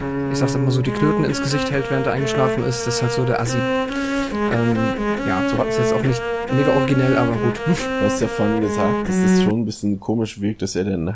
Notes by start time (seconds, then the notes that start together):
0.00 C#3
0.86 G#3
1.32 C#4
1.50 C4
1.74 A#3
2.19 A3
2.58 A#3
3.47 C4
3.88 C#4
4.31 G#3
4.54 A#3
4.75 C4
4.97 G#3
5.17 C#4
5.60 A3
6.06 A#3
6.48 C4
6.89 C#4
7.34 G#3
7.55 A#3
7.78 C4
8.22 A#3
8.62 G#3
9.07 F#3